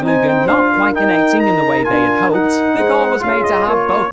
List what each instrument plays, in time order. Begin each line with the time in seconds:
0.00 tuba C4, trombone D#4, horn C5, trumpet G#5
0.28 trumpet G5
0.47 tuba D4, trombone F4, trumpet F5
0.72 horn A#4
0.93 tuba D#4, trombone D#4, trumpet G5
1.39 trumpet A#5
1.84 tuba D4, trombone F4, trumpet G#5
2.30 tuba D#4, trombone D#4, trumpet F#5
2.76 tuba G#3, horn C5
3.19 tuba C#4, trombone F4, horn G#4, trumpet F5
3.43 trumpet D#5
3.66 tuba A#3, horn A#4, trumpet C#5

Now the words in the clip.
Luger, not quite connecting in the way they had hoped. The call was made to have both